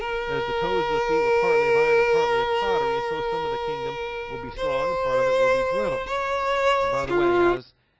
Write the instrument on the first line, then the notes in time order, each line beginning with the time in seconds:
violin
0.00 A#4
4.56 C5
6.06 C#5
7.09 F4